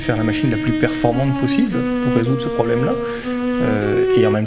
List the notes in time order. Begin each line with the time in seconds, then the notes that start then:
0.00 D#4
1.12 C#4
1.71 B3
2.24 A#3
3.23 B3
3.82 F#4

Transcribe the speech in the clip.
faire la machine la plus performante possible pour résoudre ce problème-là. Euh, et en même